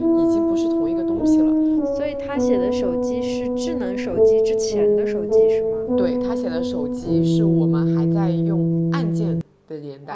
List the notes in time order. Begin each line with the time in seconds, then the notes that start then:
0.00 E4
1.19 D#4
1.76 C#4
2.35 B3
4.14 A3
4.71 G#3
5.29 A3
5.88 B3
7.06 E3